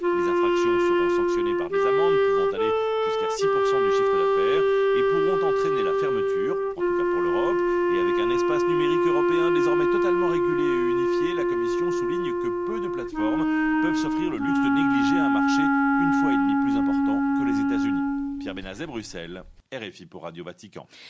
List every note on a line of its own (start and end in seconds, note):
0.00 1.69 F4
1.69 2.54 G4
2.54 3.38 A4
3.38 6.76 G4
6.76 13.10 F4
13.11 14.35 D#4
14.35 18.58 C#4